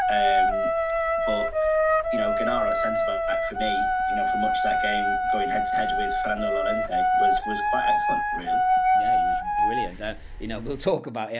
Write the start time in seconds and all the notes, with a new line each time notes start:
0.00 F#5
0.50 E5
1.52 D#5
2.02 E5
3.53 F#5
6.37 E5
6.89 F#5
7.41 G#5
8.44 F#5
9.40 G#5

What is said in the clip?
Um, but you know, Genaro at centre back for me, you know, for much of that game, going head to head with Fernando Llorente was was quite excellent, really. Yeah, he was brilliant. Uh, you know, we'll talk about it.